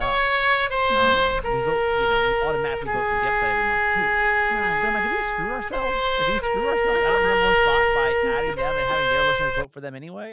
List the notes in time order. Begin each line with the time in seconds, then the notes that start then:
0.00 C#5
0.70 C5
1.43 A#4
2.86 G#4
5.71 C5
6.42 A#4
8.56 C5